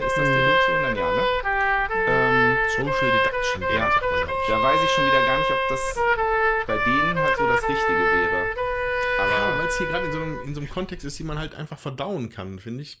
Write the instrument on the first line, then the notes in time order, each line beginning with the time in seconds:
oboe
0.00 C5
0.95 B4
1.43 G4
1.89 A4
2.86 C5
3.32 B4
3.61 C5
3.79 D5
4.01 B4
4.27 C5
5.95 A#4
6.16 A4
6.68 D5
7.15 C5
7.37 A#4
7.61 A4
8.56 B4